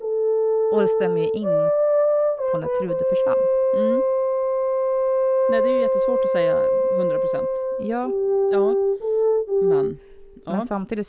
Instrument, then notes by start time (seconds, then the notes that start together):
horn
0.00 A4
1.42 D5
2.38 C5
2.62 B4
2.87 C5
8.03 G4
9.00 A4
9.47 G4